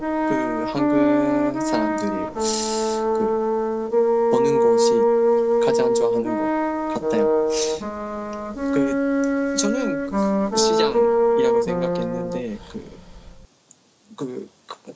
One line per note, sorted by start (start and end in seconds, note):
0.00 0.76 D#4
0.76 1.53 D4
1.53 2.31 D#4
2.34 3.90 A3
3.90 6.23 A#3
6.23 7.00 D#4
7.00 7.78 D#3
7.80 8.54 G#3
8.54 10.10 C#4
10.11 10.50 G3
10.50 10.89 A3
10.92 11.65 A#3
11.65 12.43 F3